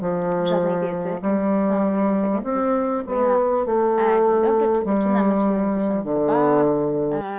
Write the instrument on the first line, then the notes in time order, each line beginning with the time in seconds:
bassoon
0.00 F3
1.21 G3
2.44 C4
3.07 B3
3.65 A3
4.84 G3
6.03 D3